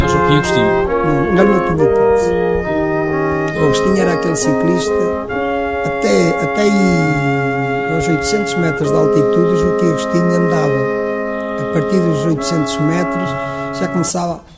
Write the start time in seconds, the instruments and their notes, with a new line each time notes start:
0.00 tuba F3, trombone F4, horn G#4, trumpet C5
0.43 trombone D#4, horn G4
0.84 tuba A#3, trombone C#4, horn F4, trumpet C#5
1.33 tuba G#3, trombone C4
1.76 tuba G3, trombone A#3, horn A#4, trumpet D#5
2.21 tuba F3, horn G#4
2.63 tuba D#3, trombone D#4, horn G4
3.10 trombone C#4
3.52 tuba G#3, trombone C4, horn G#4
3.96 tuba A#3, trombone C#4
4.42 tuba C4, trombone D#4
4.83 tuba G#3, trombone C4
5.28 trombone C#4, tuba C#4, trumpet F5
7.05 tuba C#3
8.82 tuba G#3, trombone C4, trumpet D#5
12.35 trombone C#4, tuba C#4, trumpet E5
13.24 tuba C#3